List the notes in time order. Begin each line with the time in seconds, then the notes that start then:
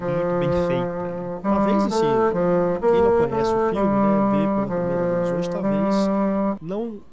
0.00 F3
1.43 G3
1.89 A3
2.32 F3
2.80 A#3
3.30 A3
3.73 G3
4.68 F3
5.61 G3